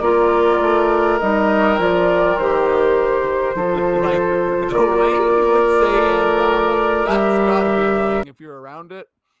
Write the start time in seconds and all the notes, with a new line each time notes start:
0.00 A#3 F4 A#4 D5
0.61 A3
1.19 G3 D#4 D#5
1.77 F3 F4 D5
2.37 D#3 G4 C5
3.54 F3 F4 A4
4.70 A#3 A#4 D5
5.90 A3
7.05 G3 G4 E5